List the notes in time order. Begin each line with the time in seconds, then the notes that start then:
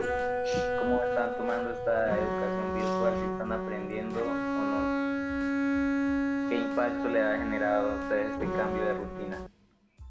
0.00 B3
2.08 F#3
4.20 C#4
8.43 F#3